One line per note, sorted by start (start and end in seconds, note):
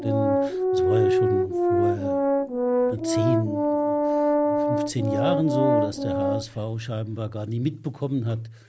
0.00 0.49 C#4
0.49 1.48 F#4
1.49 1.97 F4
1.97 2.46 C#4
2.47 2.96 B3
2.97 3.45 E4
3.45 4.93 D4
4.95 5.43 C#4
5.43 5.92 D4
5.95 6.44 C#4